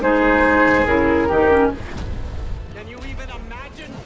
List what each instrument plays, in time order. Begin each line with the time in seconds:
0.00 bassoon G#3, clarinet D#4, oboe G#4, flute C5
0.86 bassoon C#3, clarinet E4, flute A#4
1.27 bassoon D#3, clarinet D#4, oboe G4
1.50 clarinet C#4